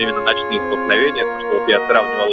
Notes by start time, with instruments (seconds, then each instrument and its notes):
0.00 tuba C#4, trombone F4, horn G#4, trumpet C#5
0.58 tuba C4
1.14 tuba A#3, horn A#4
1.71 trombone F#4, trumpet D#5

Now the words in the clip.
именно ночные столкновения, потому что вот я сравнивал